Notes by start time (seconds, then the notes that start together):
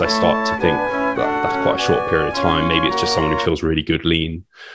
0.00 A3 E4 C#5 A5
0.59 B3 D4 B4 G#5
0.89 C#4 E4
1.15 D4 F#4 A4 F#5
1.49 C#4
1.76 B3 D5 G#5
2.31 C#4 F4 C#5
2.89 A#3 F#4 A#5
3.18 F4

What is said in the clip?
I start to think that that's quite a short period of time. Maybe it's just someone who feels really good lean,